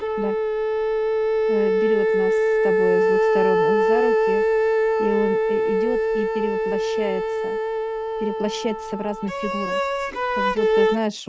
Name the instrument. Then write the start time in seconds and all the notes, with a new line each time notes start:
violin
0.00 A4
9.27 C#5
10.14 B4
10.56 A4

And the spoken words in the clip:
да. Э, берет нас с тобой с двух сторон за руки, и он идет и перевоплощается, переплощается в разные фигуры, как будто, знаешь,